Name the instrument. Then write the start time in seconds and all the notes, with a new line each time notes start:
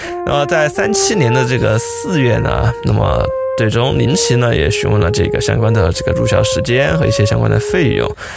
horn
0.02 F4
0.74 G4
1.11 A4
1.47 A#4
2.97 C5
3.72 A#4
4.46 G#4
5.55 A#4
5.93 C5
6.67 C#5
7.41 G#4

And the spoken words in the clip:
那么在三七年的这个四月呢，那么最终林奇呢也询问了这个相关的这个入校时间和一些相关的费用，